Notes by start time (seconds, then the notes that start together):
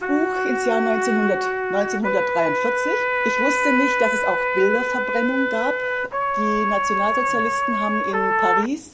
0.01 F#4
2.03 B4
6.11 C#5
8.13 A4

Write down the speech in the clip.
Buch ins Jahr 1900, 1943. Ich wusste nicht, dass es auch Bilderverbrennung gab. Die Nationalsozialisten haben in Paris